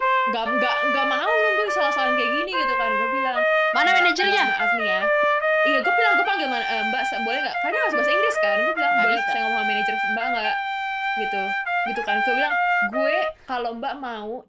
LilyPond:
\new Staff \with { instrumentName = "trumpet" } { \time 4/4 \tempo 4 = 144 c''4 d''2 dis''4 | d''2 c''2 | dis''4 f''4 g''4 f''8 dis''8 | d''4 dis''4 f''4 g''4~ |
g''2 f''8 dis''8 d''4 | dis''4 f''4 g''2~ | g''8 f''8 g''2. | f''8 g''16 gis''16 g''4 f''4 dis''4 | }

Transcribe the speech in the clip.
nggak nggak nggak mau dong gue disalah-salahin kayak gini gitu kan. Gue bilang, mana "Mbak, manajernya maaf nih ya. Iya, gue bilang gue panggil mana, "Eh, Mbak, boleh nggak? Karena dia nggak bahasa Inggris kan. Gue bilang Nggak boleh bisa. saya ngomong sama manajer Mbak nggak? Gitu, gitu kan. Gue bilang gue kalau Mbak mau